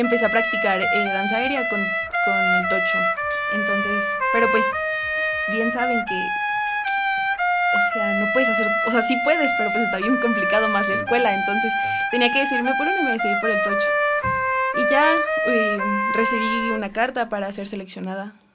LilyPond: \new Staff \with { instrumentName = "trumpet" } { \time 4/4 \tempo 4 = 114 e''4. f''8 g''4 e''4 | f''4 e''4 d''2 | c''4 dis''2 f''8 gis''8~ | gis''4 g''4 f''4 e''4~ |
e''4 f''2 d''4~ | d''4 g''2 gis''4 | g''4 f''8 dis''8 d''4 c''4 | d''4 dis''4 c''2 | }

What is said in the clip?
empecé a practicar eh, danza aérea con, con el tocho. Entonces, pero pues bien saben que, o sea, no puedes hacer, o sea, sí puedes, pero pues está bien complicado más la Sí, no. escuela. Entonces, Claro. tenía que decidirme por uno y me decidí por el tocho. Y ya eh, recibí una carta para ser seleccionada